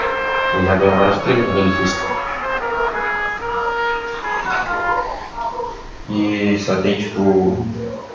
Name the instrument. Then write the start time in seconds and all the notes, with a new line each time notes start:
oboe
0.00 C5
0.78 D#5
1.18 C#5
2.42 C5
2.60 A#4
2.92 G#4
3.41 A#4
4.23 G#4
4.45 F#4
4.65 F4